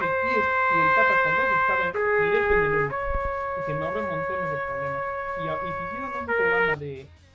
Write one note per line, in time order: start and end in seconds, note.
0.00 1.94 C5
1.94 2.89 G#4
2.89 6.27 C#5
6.27 6.74 A#4